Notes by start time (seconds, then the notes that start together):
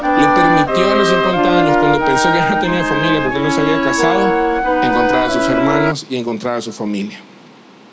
0.00 B3 D4 D5 G5
0.66 C4 G4 C5 D#5
1.32 D4 F4 F5
1.66 A#4
1.97 D#4 G5
2.65 G#3 C5 G#5
3.29 C#4 E4 C#5
3.96 A#3 F#5
4.62 B3 D#4 B4
5.26 C#4 E4 E5
5.64 A#4